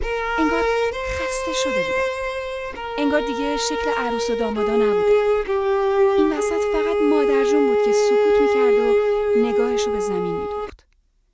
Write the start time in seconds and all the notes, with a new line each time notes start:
0.02 A#4
0.91 C5
2.75 A#4
4.55 G#4
5.46 G4
6.36 G#4